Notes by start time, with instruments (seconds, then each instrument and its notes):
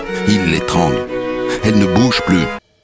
0.00 violin A#4 F#5, viola A#4
0.07 cello F#3
0.52 cello B3, viola F#4, violin B4 D#5
1.06 cello B2, viola D#4, violin F#4 B4
1.57 cello B3, viola F#4, violin B4 D#5
2.09 cello A#3, viola G#4, violin F5
2.35 cello G#3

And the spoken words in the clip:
Il l'étrangle. Elle ne bouge plus.